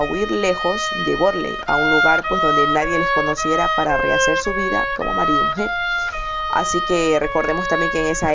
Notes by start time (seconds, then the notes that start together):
0.00 D#5
1.66 F5
2.23 D#5
2.80 C#5
3.37 D#5
3.88 C5
4.43 C#5
4.99 D#5
5.56 F5
6.11 D#5
7.21 C#5